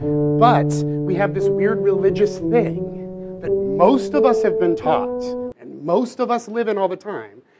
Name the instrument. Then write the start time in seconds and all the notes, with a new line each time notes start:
tuba
0.00 D3
1.38 G3
2.08 F#3
2.40 E3
2.74 F#3
3.45 G3
4.12 A3
4.83 B3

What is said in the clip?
But we have this weird religious thing that most of us have been taught, and most of us live in all the time,